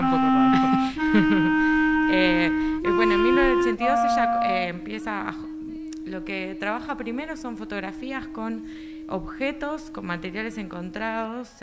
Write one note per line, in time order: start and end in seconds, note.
0.00 0.91 C4
0.96 2.81 D#4
2.81 3.75 F4
3.78 4.69 A#3
4.69 11.25 D#4